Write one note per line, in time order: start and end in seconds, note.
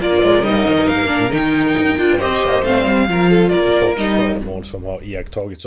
0.00 0.22 A#3
0.00 0.43 F4
0.00 2.17 A#4
0.00 0.43 D5
0.22 0.43 G#3
0.43 0.65 G3
0.43 1.06 D#4
0.43 0.87 D#5
0.67 0.89 D#3
0.87 1.32 A#3
0.87 1.32 F5
1.06 1.28 D4
1.32 1.76 D#3
1.32 1.97 D#4
1.32 2.19 G5
1.77 1.98 D#4
1.97 2.20 D4
1.97 2.19 F4
2.17 2.43 C4
2.17 2.63 G4
2.17 3.05 C5
2.17 2.64 D#5
2.43 2.62 A#3
2.62 2.84 A3
2.62 3.08 C4
2.62 3.48 F5
2.86 3.08 G3
3.08 3.52 F3
3.08 3.96 F4
3.08 3.29 A#4
3.29 3.50 A4
3.48 3.97 A#3
3.48 4.38 A#4
3.48 3.92 D5
3.96 4.41 G3
3.96 4.40 D#4
3.96 4.41 D#5